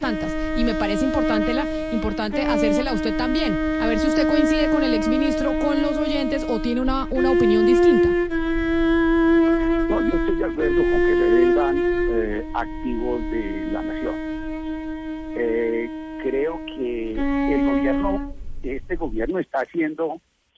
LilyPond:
\new Staff \with { instrumentName = "viola" } { \time 4/4 \tempo 4 = 105 dis'1 | d'4 dis'2.~ | dis'1~ | dis'8 f'2 e'4.~ |
e'2~ e'8 f'4.~ | f'4. dis'2~ dis'8~ | dis'1~ | dis'2 cis'2 | }